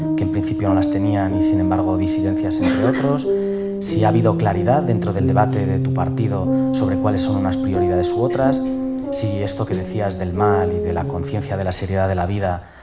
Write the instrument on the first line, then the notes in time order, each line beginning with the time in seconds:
tuba
0.00 D#4
0.64 D4
1.30 D#4
2.59 C4
3.23 G3
3.87 E3
4.52 F3
5.18 C3
6.43 C4
7.74 F4
8.42 C4
9.03 C#4
9.69 F#3
10.34 G#3
10.98 C#3